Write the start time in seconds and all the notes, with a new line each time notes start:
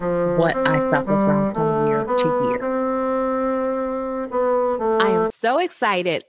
0.00 F3
0.52 C4
1.06 G3
1.53 A3
2.06 B3
2.60 C4
4.30 B3
4.78 A3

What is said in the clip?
what I suffer from from year to year. I am so excited.